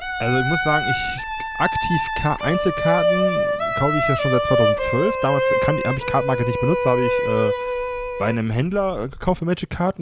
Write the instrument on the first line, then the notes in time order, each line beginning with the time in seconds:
violin
0.00 F#5
1.17 A5
2.39 D5
3.59 E5
4.18 D5
4.78 C5
5.99 B4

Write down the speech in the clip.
also ich muss sagen, ich aktiv Einzelkarten kaufe ich ja schon seit 2012. Damals habe ich Card Market nicht benutzt, habe ich äh, bei einem Händler gekauft für Magic-Karten.